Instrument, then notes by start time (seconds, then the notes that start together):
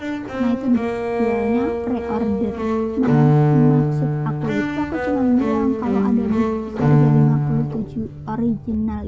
double bass
0.00 D4
0.28 C4
0.75 A#3
2.58 A3
3.06 D3
4.47 D4
4.92 B3
5.40 A3
5.84 G3
6.31 A3
6.79 D3